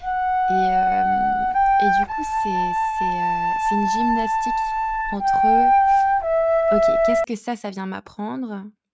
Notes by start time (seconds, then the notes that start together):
0.00 F#5
1.53 G5
2.07 A5
5.18 G5
6.21 E5